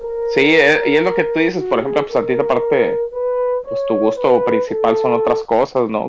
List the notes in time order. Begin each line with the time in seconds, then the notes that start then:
0.00 A#4
1.55 F#4
1.80 G#4
2.09 A#4
3.11 B4
3.64 C#5
4.16 B4
4.67 A4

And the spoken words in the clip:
Sí, eh, y es lo que tú dices, por ejemplo, pues a ti aparte, pues tu gusto principal son otras cosas, ¿no?